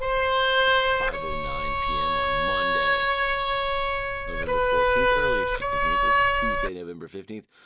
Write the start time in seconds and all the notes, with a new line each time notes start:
0.00 C5
1.12 C#5
4.46 B4
5.60 C#5